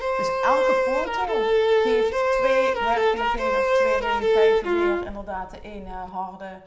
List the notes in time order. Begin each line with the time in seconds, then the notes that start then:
0.00 C5
1.06 A#4
1.27 A4
2.12 C5
2.74 A#4
2.95 A4
3.16 A#4
3.38 C5
4.01 A#4
4.21 A4
4.64 F4